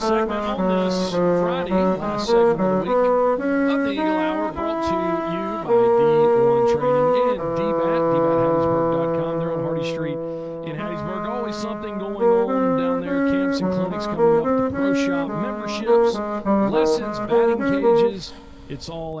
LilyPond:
\new Staff \with { instrumentName = "bassoon" } { \time 4/4 \tempo 4 = 106 a8 gis8 fis4 f4 fis8 gis8 | ais8 fis8 b4 cis'4 dis'4 | e'2 ais2 | b4 e2.~ |
e2. gis4~ | gis4. ais8 c'4 cis'4 | fis8 gis8 ais8 c'8 cis'4 gis4 | ais8 gis8 g8 dis8 gis8 ais8 cis'8 ais8 | }